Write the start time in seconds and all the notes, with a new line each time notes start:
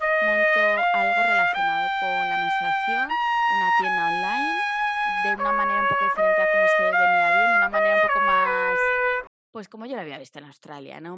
0.00 D#5
0.77 F5
1.54 G5
3.09 A#5
3.83 G#5
5.38 C#5
6.16 D#5
6.92 F5
7.72 D#5
8.08 C#5
8.45 B4